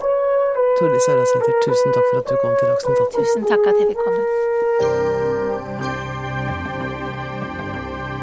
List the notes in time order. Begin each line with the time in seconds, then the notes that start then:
0.00 C#5
0.55 B4
1.40 A#4
1.67 B4
2.25 C#5
2.83 B4
3.13 A#4
3.41 G#4
3.94 A#4